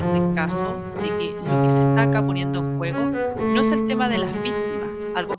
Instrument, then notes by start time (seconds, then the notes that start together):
double bass
0.00 F3
0.48 F#3
0.99 G#3
1.46 C#3
2.91 C#4
3.13 B3
3.39 A3
4.11 F#3
4.33 G#3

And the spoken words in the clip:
en el caso de que lo que se está acá poniendo en juego no es el tema de las víctimas, algo